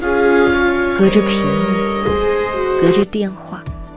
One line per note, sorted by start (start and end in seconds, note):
0.00 1.02 C#4
0.00 1.02 F4
0.00 0.52 G#4
0.00 1.02 F5
0.52 2.04 C#5
1.02 2.05 G3
1.02 2.03 A#4
1.02 3.03 D#5
2.03 3.03 G#3
2.03 2.54 G#4
2.03 3.03 C5
2.54 3.03 F#4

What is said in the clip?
隔着屏幕，隔着电话，